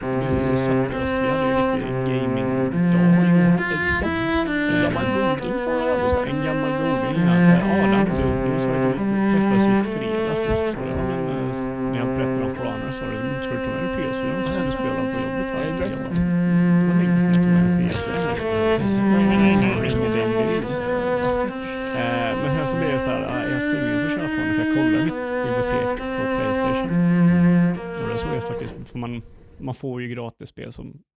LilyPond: \new Staff \with { instrumentName = "cello" } { \time 4/4 \tempo 4 = 67 c4 c'4 c4 f4 | f'8 e'8 d'8 c'8 b4 c'4 | f8 g8 c4 g4 a4 | c2 c'2~ |
c'2 f2 | ais8 a8 g4 a4 b4 | c'2 d'4 dis'4 | b4 c'4 f4 ais4 | }